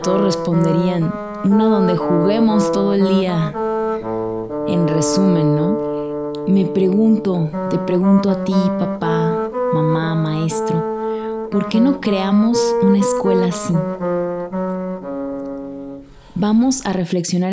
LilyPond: \new Staff \with { instrumentName = "bassoon" } { \time 4/4 \tempo 4 = 120 e4 fis4 gis4 a4 | d4 e4 fis8 gis8 a4 | a,4 d2.~ | d2. fis4 |
g8 fis8 g4 a4 b4 | gis4 a2 gis8 fis8 | gis4 ais4 b8 ais8 gis8 fis8 | f4 fis4 cis2 | }